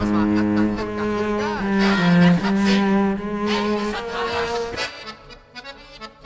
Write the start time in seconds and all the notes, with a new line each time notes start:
0.00 G#2
0.78 G#3
1.59 G3
1.97 F3
2.40 G3
3.16 G#3
3.93 A#3